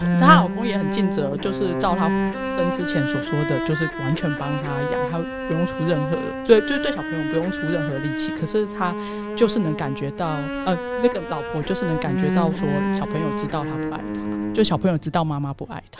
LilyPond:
\new Staff \with { instrumentName = "cello" } { \time 4/4 \tempo 4 = 129 f4 g2 c4 | g4 c'4 d'4 e'4 | f'8 e'8 d'8 c'8 b4 c'4~ | c'2 d'4 dis'4 |
d'4 dis'4 gis2~ | gis2 cis'4 b4 | ais4 b4 fis4 g4 | gis4 dis4 gis,2 | }